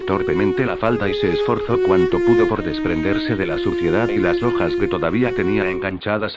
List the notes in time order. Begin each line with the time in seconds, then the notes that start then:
0.00 F#4
0.85 G#4
1.68 F#4
2.10 F4
2.57 D#4
3.39 F4
5.09 F#4